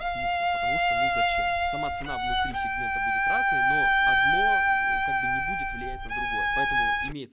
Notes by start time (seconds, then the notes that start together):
0.00 F5
2.05 F#5
2.53 G5
6.08 G#5